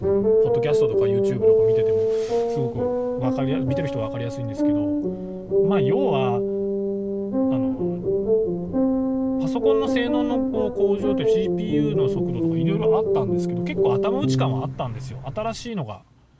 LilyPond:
\new Staff \with { instrumentName = "tuba" } { \time 4/4 \tempo 4 = 131 g8 a8 ais8 a8 g4 a4~ | a4 ais4 b4 c'4 | cis'2 d'4 fis4 | g1 |
c'4 f8 g8 a8 f8 c'4~ | c'4 a8 c'8 d'8 c'8 b8 g8 | c'8 a8 f8 d8 g8 f8 e4 | a8 g8 f4 g4 c4 | }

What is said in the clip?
ポッドキャストとか YouTube とか見てても すごく分かりや見てる人は分かりやすいんですけどまあ要はあの パソコンの性能のこう向上と CPU の速度とかいろいろあったんですけど結構頭打ち感はあったんですよ。新しいのが